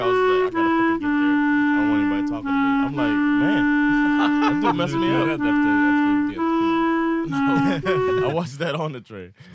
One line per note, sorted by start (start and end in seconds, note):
0.00 0.49 F#4
0.51 0.99 E4
0.99 2.41 D4
2.41 2.90 C#4
2.94 4.89 D4
4.89 5.36 E4
5.36 6.33 D4
6.34 7.27 E4
7.27 7.76 C#4
7.82 8.30 F#4